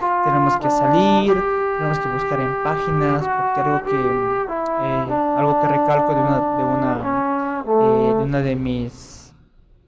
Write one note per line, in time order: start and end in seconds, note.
0.00 0.60 F4
0.60 1.24 D4
1.28 3.19 G4
3.20 3.84 F#4
3.84 4.47 G4
4.47 5.07 E4
5.07 6.99 D4
7.02 7.64 C#4
7.64 8.28 A3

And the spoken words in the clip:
tenemos que salir, tenemos que buscar en páginas, porque algo que, eh, algo que recalco de una, de una, eh, de una de mis